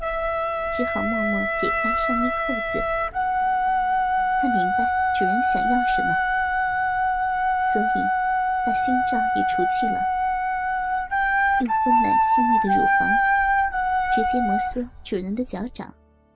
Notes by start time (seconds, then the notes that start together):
0.00 E5
3.12 F#5
11.10 G5
11.68 A5
12.67 G5
13.70 F#5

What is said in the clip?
只好默默解开上衣扣子。她明白主人想要什么，所以把胸罩也除去了，用丰满细腻的乳房直接摩挲主人的脚掌。